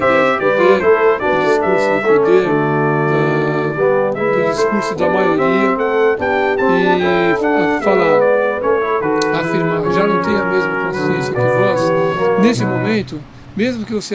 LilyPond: <<
  \new Staff \with { instrumentName = "trumpet" } { \time 4/4 \tempo 4 = 148 e''4 d''4 c''4 d''4 | e''4. d''2~ d''8~ | d''2~ d''16 e''4 c''8.~ | c''16 d''4 e''4 fis''4 g''8.~ |
g''16 a''4 g''4 fis''4 e''8.~ | e''16 d''4 cis''4 b'4.~ b'16~ | b'16 cis''4 ais'4.~ ais'16 b'4 | d''4 cis''2 b'4 | }
  \new Staff \with { instrumentName = "horn" } { \time 4/4 c''4 b'4 a'4 fis'4 | b'4 a'4 fis'2~ | fis'4~ fis'16 g'4 b'4 a'8.~ | a'16 g'2 a'4 g'8.~ |
g'4~ g'16 a'2 b'8.~ | b'4.~ b'16 a'4. gis'8.~ | gis'4~ gis'16 fis'2~ fis'8.~ | fis'4 g'4 fis'8 e'8 dis'4 | }
  \new Staff \with { instrumentName = "trombone" } { \time 4/4 g'4. f'8 e'4 d'4~ | d'4 cis'4 a2~ | a4~ a16 b4 e'4.~ e'16~ | e'16 d'4 c'2 d'8.~ |
d'16 c'8 d'8 e'4 d'4 b8.~ | b4~ b16 cis'8 e'8 fis'4 e'8.~ | e'16 cis'2~ cis'8. fis4 | b2 ais4 fis4 | }
  \new Staff \with { instrumentName = "tuba" } { \time 4/4 c'4 g4 a4 b8 a8 | g4 a4 d2~ | d4~ d16 g4 gis4 a8.~ | a16 b4 c'4 a4 b8.~ |
b16 c'4 cis'4 d'4 gis8.~ | gis4~ gis16 a4 dis4 e8.~ | e16 f4 fis4.~ fis16 d8 cis8 | b,4 e4 fis4 b,4 | }
>>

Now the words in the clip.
ideia do poder, do discurso do poder, da, do discurso da maioria, e falar, afirmar, já não tem a mesma consciência que vós, nesse momento, mesmo que você